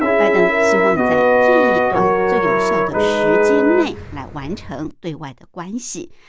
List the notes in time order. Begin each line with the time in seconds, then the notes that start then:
0.00 C#4 E4 G#4 E5
0.49 A#4
0.96 B3 F#4 B4 D#5
1.93 F#3 A#4 C#5
2.42 E4
2.91 G#3 D#4 G#4 B4